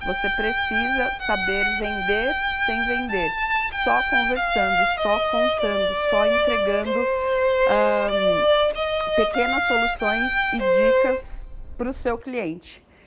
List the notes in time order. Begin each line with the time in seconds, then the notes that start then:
0.00 G5
1.19 F#5
1.83 G5
3.08 A5
3.71 G5
4.36 F5
4.97 D#5
5.59 D5
6.84 C5
8.08 D5
8.75 D#5
9.33 F5
9.99 G5
10.59 C5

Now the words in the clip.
Você precisa saber vender sem vender, só conversando, só contando, só entregando pequenas soluções e dicas para o seu cliente.